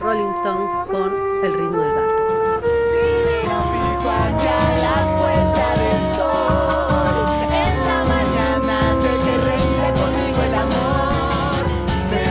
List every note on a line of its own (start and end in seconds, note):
0.00 0.86 F4
0.88 1.73 G4
1.73 2.58 A4
2.61 3.44 A#4
3.44 4.29 F4
4.29 6.85 D#4
6.85 7.71 D4
7.73 11.16 C4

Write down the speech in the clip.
Rolling Stones con el ritmo del gato.